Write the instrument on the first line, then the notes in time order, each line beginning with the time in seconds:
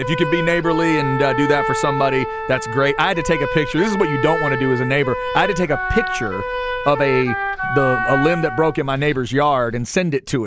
oboe
0.00 B4
0.63 A4
3.13 B4
3.76 A4
5.02 B4
5.68 F#4
6.30 B4
6.93 A4
7.25 G4
7.56 F#4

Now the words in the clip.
If you can be neighborly and uh, do that for somebody, that's great. I had to take a picture. This is what you don't want to do as a neighbor. I had to take a picture of a the a limb that broke in my neighbor's yard and send it to